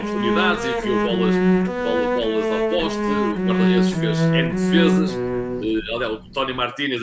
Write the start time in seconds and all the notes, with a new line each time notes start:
0.00 G#3
0.55 A#3
0.82 G#3
1.09 F#3
1.66 B3
2.22 A3
2.82 G#3
3.35 F#3
3.93 E3
4.51 F#3
5.07 B2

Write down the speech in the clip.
oportunidades, enviou bolas, bolas, ao poste, o guarda-redes fez N defesas, aliás, o Tony Martínez